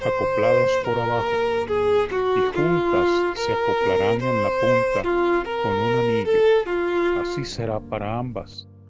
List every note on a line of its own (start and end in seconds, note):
0.00 0.83 C5
0.83 1.67 A#4
1.67 2.09 G#4
2.11 2.52 F#4
2.55 3.35 F4
3.35 4.19 A#4
4.20 5.03 C5
5.03 5.45 F4
5.45 6.25 A#4
6.25 6.66 A4
6.66 7.49 F4